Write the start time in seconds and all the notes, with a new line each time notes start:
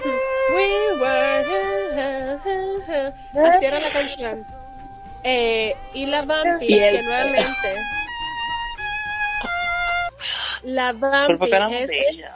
0.00 C5
0.69 D5
2.03 G5
6.72 G#5
7.39 G5
7.75 G#5
8.07 A#5
8.77 G#5
9.44 F5